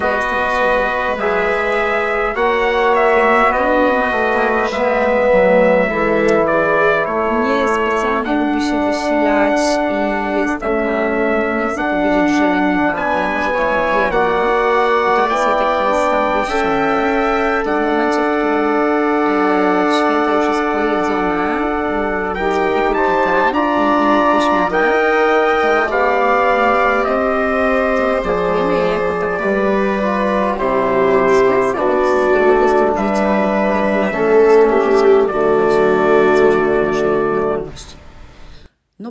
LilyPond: <<
  \new Staff \with { instrumentName = "trumpet" } { \time 4/4 \tempo 4 = 51 dis''4 e''4 fis''8 e''8 dis''4 | e''4. d''8 cis''4 fis''4~ | fis''4 e''4 fis''4 gis''4 | fis''4 g''2 fis''4~ |
fis''2. g''8 a''8 | ais''4 g''4 f''4 dis''4 | d''2 c''4 d''4 | e''2 d''2 | }
  \new Staff \with { instrumentName = "viola" } { \time 4/4 b'2 cis''4 b'4~ | b'4 a'8 gis'8 a'2~ | a'2. b'8 cis''8 | d''2 e''4 d''4~ |
d''2. ais'8 c''8 | d''4 dis''4 d''4 c''4~ | c''4 b'4 g'4 fis'4 | b'4 a'8 g'8 fis'2 | }
  \new Staff \with { instrumentName = "trombone" } { \time 4/4 fis'4 gis'4 fis'2 | b4 e'2 d'4~ | d'4 a4 d'4. e'8 | fis'4 e'8 d'8 a'2~ |
a'2. g'4 | f'4 ais'4 g'2 | gis'4 g'8 f'8 e'4 d'4~ | d'4 cis'4 a2 | }
  \new Staff \with { instrumentName = "bassoon" } { \time 4/4 b4 gis4 ais4 b8 a8 | gis8 fis8 e4 a4 d'4~ | d'4 cis'4 d'4 b4 | ais4 b4 cis'4 d'4~ |
d'2. dis'4 | d'4 dis'4 b4 c'4 | f4 g4 c4 b8 a8 | g4 a4 d2 | }
>>